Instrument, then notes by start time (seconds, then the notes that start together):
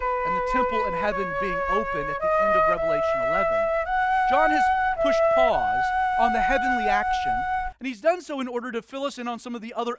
flute
0.00 B4
1.10 C#5
2.20 D#5
2.75 E5
3.85 F#5
4.95 E5
5.51 F#5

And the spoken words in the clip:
and the temple in heaven being opened at the end of Revelation 11, John has pushed pause on the heavenly action, and he's done so in order to fill us in on some of the other